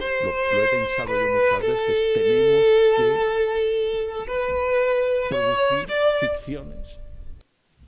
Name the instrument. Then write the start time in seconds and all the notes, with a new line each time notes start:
violin
0.00 C5
1.07 B4
1.61 A4
4.27 B4
5.31 C#5
5.88 D5